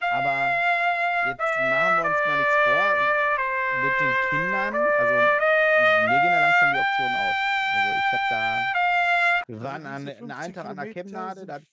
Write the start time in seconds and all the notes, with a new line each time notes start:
0.01 F5
1.38 E5
2.03 D5
3.37 C5
4.72 D5
5.39 D#5
6.07 F5
6.73 G5
8.74 F5